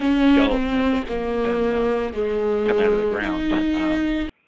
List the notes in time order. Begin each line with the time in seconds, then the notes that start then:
0.00 C#4
0.49 C4
1.08 A#3
2.13 G#3
3.21 D#4